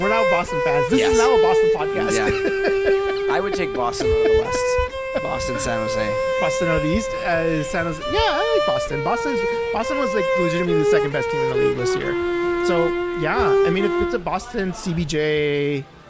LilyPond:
\new Staff \with { instrumentName = "violin" } { \time 4/4 \tempo 4 = 135 c''4 b'4 a'2 | g'1~ | g'4 a'4 b'4 c''4~ | c''1~ |
c''2 d''2 | ais'2 c''2 | gis'4 ais'4 gis'8 fis'8 f'4~ | f'2 g'4 f'4 | }